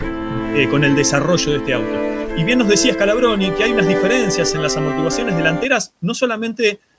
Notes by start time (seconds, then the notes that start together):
0.00 A2 C4 E4 A4
1.14 A3
1.69 D4 B4
2.27 E4 A4 C5
3.37 B3 D4 G4 D5
4.53 C4 E5
5.10 D4 F5